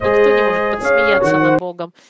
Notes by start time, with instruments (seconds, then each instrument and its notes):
0.00 tuba G#3, trombone G#4, horn C5, trumpet D#5
0.80 tuba C#4, horn C#5, trumpet F5
1.20 tuba D#3, trombone F#4, trumpet F#5
1.40 horn C5